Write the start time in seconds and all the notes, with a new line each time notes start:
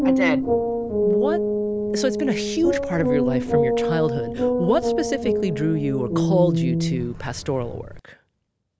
0.00 C4
0.47 A#3
0.89 G#3
2.64 C#4
3.02 B3
3.49 A#3
4.38 B3
4.81 A#3
5.23 G#3
6.09 E3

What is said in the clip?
i did what so it's been a huge part of your life from your childhood what specifically drew you or called you to pastoral work